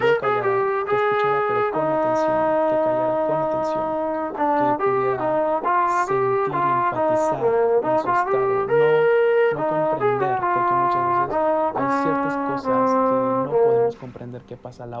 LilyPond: \new Staff \with { instrumentName = "trombone" } { \time 4/4 \tempo 4 = 138 ais'8 gis'8 g'4 gis'2 | dis'1~ | dis'2 d'4 g'4 | dis'4 f'4 g'4 f'4 |
dis'4 ais4 dis'8 f'8 g'4 | ais'2 dis'4 gis'8 fis'8 | f'2 dis'4 cis'4~ | cis'4 c'2 ais4 | }